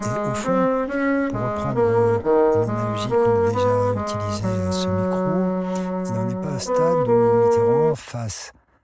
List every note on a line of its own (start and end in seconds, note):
0.00 0.43 G#3
0.43 0.87 C4
0.87 1.31 C#4
1.32 1.74 G#3
1.74 2.18 A#3
2.23 2.66 D#3
2.66 3.09 G#3
3.09 3.52 A#3
3.52 3.94 B3
3.94 4.38 G#3
4.42 6.63 F#3
6.65 7.06 B3
7.06 7.94 A#3